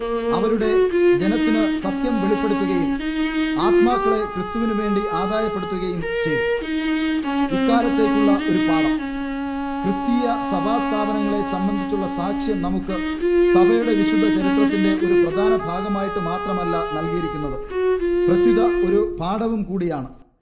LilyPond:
\new Staff \with { instrumentName = "viola" } { \time 4/4 \tempo 4 = 100 ais4 fis'8 f'8 dis'4 cis'4~ | cis'4 dis'4 f'8 g'8 gis'4~ | gis'2 ais'4 dis'4 | cis'8 c'8 cis'4 dis'4 cis'4~ |
cis'1~ | cis'4. dis'8 f'4 dis'4 | cis'8 dis'8 f'8 fis'8 gis'2~ | gis'4. fis'8 f'2 | }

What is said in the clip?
അവരുടെ ജനത്തിന് സത്യം വെളിപ്പെടുത്തുകയും ആത്മാക്കളെ ക്രിസ്തുവിനു വേണ്ടി ആദായപ്പെടുത്തുകയും ചെയ്തു. ഇക്കാലത്തേക്കുള്ള ഒരു പാഠം. ക്രിസ്തീയ സഭാസ്ഥാപനങ്ങളെ സംബന്ധിച്ചുള്ള സാക്ഷ്യം നമുക്ക് സഭയുടെ വിശുദ്ധ ചരിത്രത്തിന്റെ ഒരു പ്രധാന ഭാഗമായിട്ട് മാത്രമല്ല നൽകിയിരിക്കുന്നത്. പ്രത്യുത ഒരു പാഠവും കൂടിയാണ്.